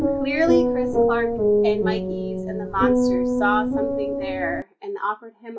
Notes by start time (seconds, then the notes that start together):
0.00 C#4
0.47 B3
0.94 A#3
1.37 G#3
1.81 F#3
2.79 B3
3.70 C#4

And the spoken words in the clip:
clearly Chris Clark and Mike Eaves and the Monsters saw something there and offered him